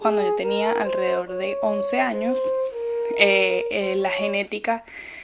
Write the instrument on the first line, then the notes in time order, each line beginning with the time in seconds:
horn
0.01 G#4
0.41 A#4
0.83 C5
1.26 C#5
2.11 C5
2.72 A#4
3.79 C5
3.98 C#5